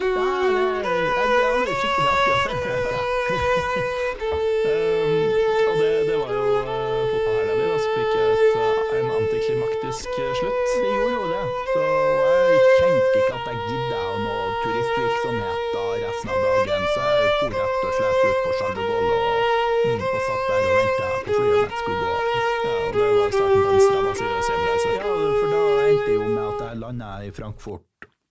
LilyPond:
\new Staff \with { instrumentName = "violin" } { \time 4/4 \tempo 4 = 72 fis'4 b'4 cis''4 b'4~ | b'4 a'2~ a'8 gis'8 | a'1 | b'2 c''2 |
ais'2.~ ais'8 c''8 | d''4 c''4. ais'4. | c''4. gis'8 ais'4. gis'8 | g'4 ais'4 gis'2 | }